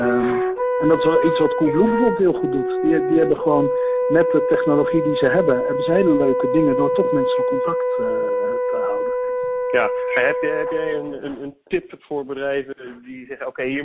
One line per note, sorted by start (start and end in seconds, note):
0.00 0.56 F#4
0.56 1.65 B4
1.65 2.21 A#4
2.25 3.37 F#4
3.37 11.22 B4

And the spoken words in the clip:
Um, en dat is wel iets wat Coolblue bijvoorbeeld heel goed doet. Die, die hebben gewoon met de technologie die ze hebben, hebben ze hele leuke dingen door toch menselijk contact te houden. Ja, heb jij, heb jij een, een, een tip voor bedrijven die zeggen, oké, hier